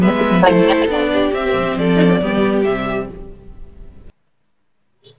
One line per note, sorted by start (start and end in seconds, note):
0.00 0.40 G#3
0.00 0.44 B3
0.00 0.44 B4
0.00 0.44 E5
0.40 0.84 A3
0.40 0.89 E4
0.40 1.11 A4
0.40 0.88 C5
0.86 1.30 B3
0.86 1.33 D4
0.86 1.34 D5
1.13 1.78 G4
1.33 1.76 C4
1.33 2.21 C4
1.33 1.78 E5
1.76 2.20 F3
1.76 2.22 A4
1.76 2.63 D5
2.21 2.65 G3
2.21 2.65 B3
2.21 3.10 G4
2.63 3.10 C3
2.63 3.09 G3
2.63 3.07 E5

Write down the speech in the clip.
ngetik Lagi mungkin. ngetik mungkin. Iya.